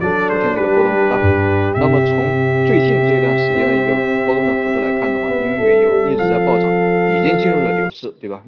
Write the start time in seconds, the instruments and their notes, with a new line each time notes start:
0.00 tuba F#3, trombone D4, horn A4, trumpet D5
0.29 trumpet C5
0.56 tuba G3, horn G4, trumpet B4
1.21 tuba G2
1.74 tuba C3, trombone C4, trumpet E5
3.53 tuba C4
5.28 tuba B3
5.56 tuba A3, horn A4
5.89 tuba G3
6.18 tuba F3, trumpet F5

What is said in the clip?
昨天这个波动不大。那么从最近这段时间的一个波动的幅度来看的话，因为原油一直在暴涨，已经进入了牛市，对吧？